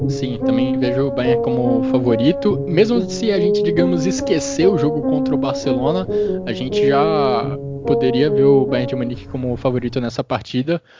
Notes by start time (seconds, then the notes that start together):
0.00 C#3
0.40 C4
0.81 C#4
1.24 A#3
1.63 C4
2.07 C#4
2.49 C#3
2.93 F#3
3.34 G#3
3.76 C4
4.18 C#4
4.60 A#3
5.02 C4
5.42 C#4
5.65 C4
5.82 A#3
6.07 G#3
6.26 F#3
6.70 G#3
7.42 C#3
7.85 A#3
8.25 G#3
8.67 C#4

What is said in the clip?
Sim, também vejo o Bayern como favorito. Mesmo se a gente, digamos, esquecer o jogo contra o Barcelona, a gente já poderia ver o Bayern de Munique como favorito nessa partida,